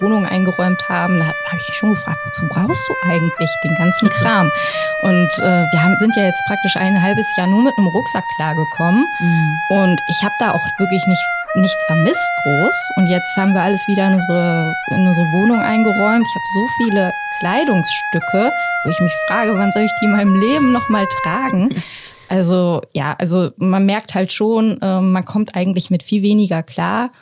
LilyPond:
\new Staff \with { instrumentName = "trumpet" } { \time 4/4 \tempo 4 = 89 d''1 | c''4 e''4 d''4 dis''4 | f''4 g''4 gis''4 ais''4~ | ais''4 gis''2. |
f''4 dis''4 f''4 fis''4 | gis''4 fis''4 gis''4 f''4 | ais''4 gis''2 f''4 | dis''4 f''4 cis''4 c''4 | }